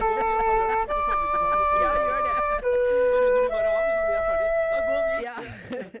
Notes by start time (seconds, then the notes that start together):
0.00 A4
0.87 D5
2.61 B4
3.48 E5